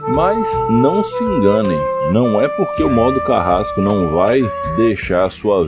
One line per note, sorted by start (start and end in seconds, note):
0.00 1.10 A4
1.10 1.60 B4
1.60 2.15 C5
2.22 4.38 D5
4.38 4.93 C#5